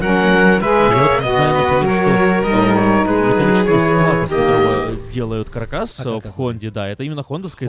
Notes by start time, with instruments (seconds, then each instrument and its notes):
0.00 cello F#3, saxophone C#4, violin A#4, oboe F#5
0.60 cello G#3, saxophone G#4, violin B4, oboe E5
0.91 cello A#3, violin C#5
1.20 cello B3, saxophone F#4, violin D#5, oboe D#5
1.54 violin B4
1.81 cello F#3, violin A#4
1.87 oboe C#5
2.43 cello G3, saxophone D#4, oboe D#5
2.75 oboe C#5
3.06 cello G#3, violin G#4, oboe B4
3.36 cello F#3
3.65 cello E3, saxophone E4, oboe C#5
4.27 cello D#3, saxophone A#3, violin G4, oboe D#5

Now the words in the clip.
Оно смотрится красиво. Ну, я вот знаю, например, что э, металлический сплав, из которого э, делают каркас А, э, в Хонде, да, это именно хондовское